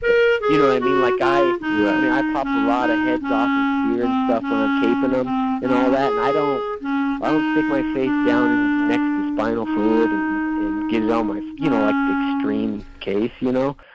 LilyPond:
\new Staff \with { instrumentName = "clarinet" } { \time 4/4 \tempo 4 = 150 ais'4 gis'4 fis'4 f'4 | dis'2 cis'4 dis'4 | cis'2 c'4 cis'4~ | cis'4 c'4 cis'4 gis'4~ |
gis'4 cis'4 dis'2 | d'1 | dis'1~ | dis'4 cis'2. | }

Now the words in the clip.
thing. You know what I mean? Like I, Right. I mean, I pop a lot of heads off of deer and stuff when I'm caping them and all that, and I don't, I don't stick my face down in, next to spinal fluid and and get it on my, you know, like the extreme case, you know.